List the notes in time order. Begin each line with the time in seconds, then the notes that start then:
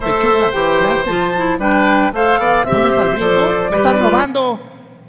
0.00 A3 A4 C5 E5
0.51 E3 G4 G5
1.05 F3 F4 A5
1.37 E4
1.58 G3 D4 B4 G5
2.12 A3 A4 C5 F5
2.38 B3 D5
2.64 C4 G4 E5
2.91 C5
3.16 F3 A4 D5
3.71 G3 G4 B4
3.98 F4